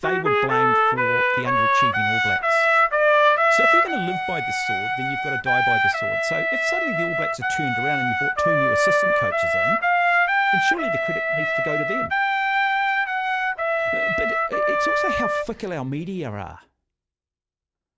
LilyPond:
\new Staff \with { instrumentName = "trumpet" } { \time 4/4 \tempo 4 = 124 fis'8 gis'8 a'4 b'4 cis''4 | fis''4 e''4 d''4 e''4 | fis''2.~ fis''16 g''8.~ | g''16 e''2. fis''8.~ |
fis''4~ fis''16 d''2 e''8.~ | e''16 f''4 g''4 e''4.~ e''16~ | e''4 g''2 fis''4 | e''2 d''2 | }